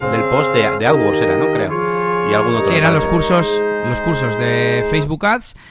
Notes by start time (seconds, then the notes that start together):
0.00 C#3 C4 G#4 F5
0.83 D#3 A#3 G4 D#5
1.67 F3 F4 G#4 C#5
2.51 G3 D#4 A#4
3.36 G#3 G#4 C5